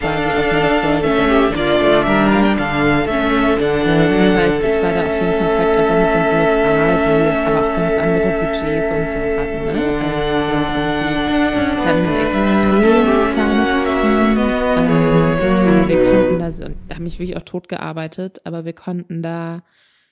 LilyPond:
<<
  \new Staff \with { instrumentName = "violin" } { \time 4/4 \tempo 4 = 117 f''2 e''4 d''4 | e''8 f''16 g''16 f''4 e''4 fis''4~ | fis''4 e''2.~ | e''1~ |
e''2. fis''4~ | fis''1 | e''2 fis''4 e''4 | dis''4 cis''2 b'4 | }
  \new Staff \with { instrumentName = "violin" } { \time 4/4 a'2~ a'8 g'8 f'4 | ais'4 a'2.~ | a'1~ | a'1~ |
a'1~ | a'2. b'4~ | b'4 a'8 g'8 fis'2~ | fis'4 gis'4 fis'8 e'8 dis'4 | }
  \new Staff \with { instrumentName = "viola" } { \time 4/4 d'2 cis'4 d'4~ | d'2 cis'4 d'4~ | d'4 cis'2.~ | cis'1~ |
cis'2. d'4~ | d'1~ | d'4 cis'2. | b2 ais4 fis4 | }
  \new Staff \with { instrumentName = "cello" } { \time 4/4 d'2 a4 ais8 a8 | g4 d4 a4 d8 e8 | fis8 d8 a2.~ | a1~ |
a2. d4~ | d2 d'8 cis'8 b8 a8 | g4 a4 ais2 | b4 e4 fis4 b,4 | }
>>